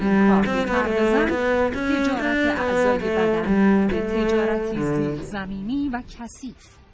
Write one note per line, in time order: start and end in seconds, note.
0.00 0.43 G3
0.46 0.67 C4
0.67 0.84 B3
0.84 1.27 A3
1.29 1.72 B3
1.74 2.17 C#4
2.19 2.56 D4
2.56 3.00 B3
3.00 3.43 A3
3.46 3.89 G3
3.91 4.74 A3
4.74 5.18 D3